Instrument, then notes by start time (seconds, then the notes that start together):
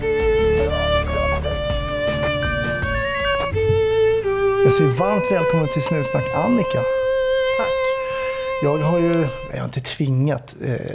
violin
0.01 A4
0.69 D5
1.05 C#5
1.43 D5
2.82 C#5
3.54 A4
4.23 G4
4.96 B4
5.63 C5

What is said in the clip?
Bra. Klart slut. Jag säger varmt välkommen till Snutsnack Annika. Tack. Jag har ju, jag har inte tvingat eh,